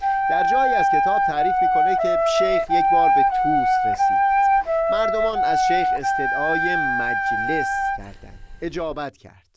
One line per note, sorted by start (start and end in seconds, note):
0.00 1.33 G5
1.34 1.98 F#5
1.98 2.65 E5
2.68 3.29 G5
3.29 3.96 F#5
3.98 4.64 G5
4.65 5.32 E5
5.32 5.98 F#5
6.02 8.02 G5